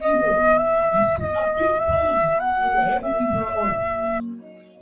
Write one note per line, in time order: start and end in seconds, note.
0.00 0.58 D#5
0.58 1.18 E5
1.19 1.79 D#5
1.79 2.39 E5
2.39 2.99 F#5
3.01 4.20 E5